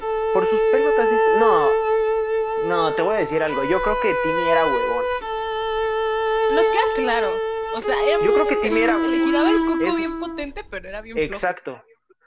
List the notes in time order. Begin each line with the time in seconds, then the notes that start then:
0.00 A4
3.48 B4
5.21 A4
7.82 G#4
8.69 E4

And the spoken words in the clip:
por sus pelotas, dice. No, no, te voy a decir algo. Yo creo que Timmy era huevón. Nos queda claro. O sea, era Yo creo que Timmy era Le giraba el coco bien potente, pero era bien Exacto.